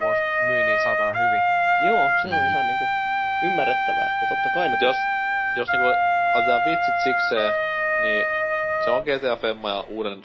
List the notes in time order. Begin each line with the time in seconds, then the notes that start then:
0.00 D#5
1.14 F5
2.30 G5
5.67 F5
7.35 D#5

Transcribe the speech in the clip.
Wars myi niin saatana hyvin. Joo, se on Mhm. ihan niinku ymmärrettävää, että totta kai Mut jos, jos niinku otetaan vitsit sikseen, niin se on GTA Femma ja uuden